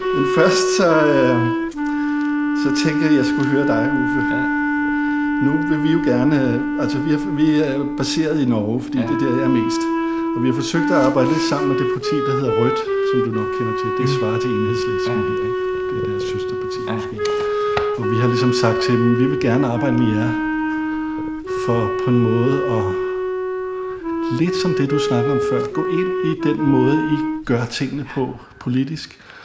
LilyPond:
\new Staff \with { instrumentName = "clarinet" } { \time 4/4 \tempo 4 = 70 fis'4 e'4 d'2~ | d'1~ | d'2~ d'8 e'4.~ | e'8 d'8 e'8 fis'8 gis'8 a'8 g'8 fis'8~ |
fis'1 | gis'4 fis'2 dis'4~ | dis'4 fis'2. | e'8 fis'8 gis'4 fis'8. e'16 dis'4 | }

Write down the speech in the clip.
Men først så, øh, så tænker jeg, at jeg skulle høre dig, Uffe. Ja. Nu vil vi jo gerne, øh, altså vi er, vi er baseret i Norge, fordi Ja. det er der, jeg er mest. Og vi har forsøgt at arbejde lidt sammen med det parti, der hedder Rødt, som du nok kender til. Det Mm. svarer til enhedslisten Ja. her, ikke? Det er deres søsterparti ja. måske. Og vi har ligesom sagt til dem, vi vil gerne arbejde med jer, for på en måde at, lidt som det du snakker om før, gå ind i den måde, I gør tingene på politisk,